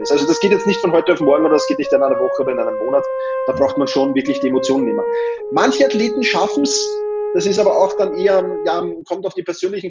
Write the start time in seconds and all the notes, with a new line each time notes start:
0.00 A#4
1.19 C5
1.82 C#5
2.41 C5
4.24 C#5
4.51 C5
4.77 A#4
5.37 G#4